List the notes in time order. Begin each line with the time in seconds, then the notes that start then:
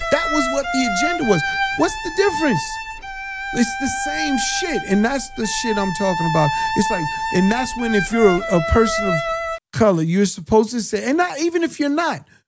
0.00 E5
0.63 F5
1.20 G5
1.79 A5
3.02 G5
5.41 A5
7.78 G5
8.12 F5
8.39 E5